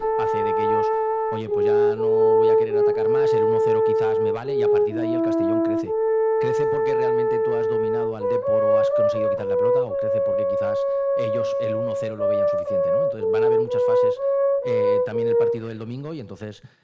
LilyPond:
\new Staff \with { instrumentName = "horn" } { \time 4/4 \tempo 4 = 123 a'2. gis'4 | a'4. gis'8 a'2~ | a'4 gis'4 e'2 | a'1~ |
a'8. b'8 cis''4 d''8 cis''8 b'8.~ | b'16 cis''2.~ cis''8.~ | cis''4 d''4 cis''4 a'4 | b'4 cis''4 b'4 ais'4 | }